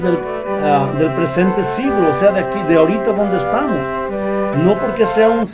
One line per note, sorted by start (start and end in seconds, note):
0.00 0.23 B3
0.00 0.41 F#4
0.00 0.91 B4
0.00 0.93 D5
0.23 0.46 A3
0.41 0.88 G3
0.41 1.32 G4
0.88 1.33 C4
0.88 1.84 C5
0.88 1.36 E5
1.35 1.58 B3
1.35 1.82 A4
1.35 1.81 F#5
1.59 1.82 A3
1.81 2.24 B3
1.81 4.99 G4
1.81 2.28 D5
1.81 2.26 G5
2.24 3.15 C4
2.24 3.19 C5
2.24 3.18 E5
3.17 3.63 B3
3.17 3.67 D5
3.17 3.63 F5
3.63 4.07 C4
3.63 4.10 C5
3.63 4.08 E5
4.07 4.53 G3
4.07 4.54 B4
4.07 4.52 D5
4.52 4.76 C4
4.52 5.43 C5
4.52 4.97 E5
4.76 4.99 B3
4.99 5.43 A3
4.99 5.43 A4
4.99 5.43 F5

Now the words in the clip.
del, ah, del presente siglo, o sea, de aquí, de ahorita donde estamos. No porque sea un,